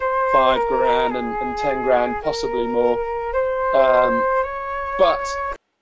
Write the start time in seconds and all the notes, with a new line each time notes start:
0.00 C5
0.55 A#4
1.10 G#4
2.22 A#4
3.33 C5
4.43 C#5